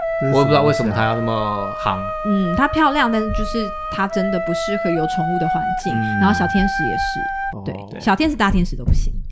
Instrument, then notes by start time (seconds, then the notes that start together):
flute
0.00 E5
0.89 D#5
4.09 E5
4.94 F#5
5.82 G5